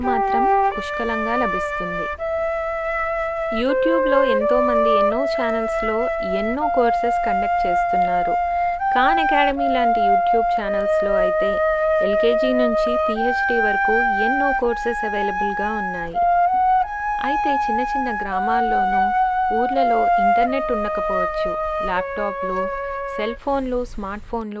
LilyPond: \new Staff \with { instrumentName = "flute" } { \time 4/4 \tempo 4 = 82 g'4 d''2 e''4~ | e''4 c''4 d''4 e''4~ | e''4 f''2. | g''4 f''4. dis''4.~ |
dis''2 g''2 | gis''2 f''8 fis''8 gis''4~ | gis''4 fis''2 f''4 | dis''2 cis''2 | }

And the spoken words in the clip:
మాత్రం పుష్కలంగా లభిస్తుంది. యూట్యూబ్లో ఎంతోమంది ఎన్నో ఛానల్స్లో ఎన్నో కోర్సెస్ కండక్ట్ చేస్తున్నారు. ఖాన్ అకాడమీ లాంటి యూట్యూబ్ ఛానల్స్లో అయితే ఎల్కేజీ నుంచి పిహెచ్డి వరకు ఎన్నో కోర్సెస్ అవైలబుల్గా ఉన్నాయి. అయితే చిన్న చిన్న గ్రామాల్లోనూ ఊర్లలో ఇంటర్నెట్ ఉండకపోవచ్చు ల్యాప్టాప్లు సెల్ ఫోన్లు స్మార్ట్ ఫోన్లు